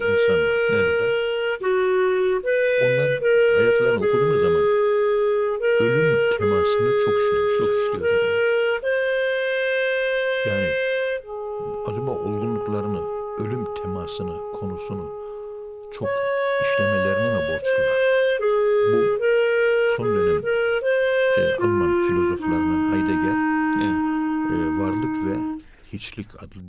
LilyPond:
\new Staff \with { instrumentName = "clarinet" } { \time 4/4 \tempo 4 = 75 ais'2 fis'4 b'4 | ais'4 gis'2 ais'4 | gis'2 ais'4 c''4~ | c''2 gis'2~ |
gis'1 | cis''2 c''4 gis'4 | ais'4 gis'8 ais'8 c''4 f'4 | dis'1 | }